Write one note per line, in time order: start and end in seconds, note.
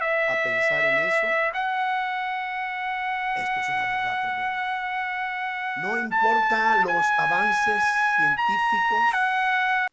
0.00 1.52 E5
1.53 6.09 F#5
6.10 6.86 A5
6.87 8.37 G#5
8.37 9.12 A#5
9.12 9.88 F#5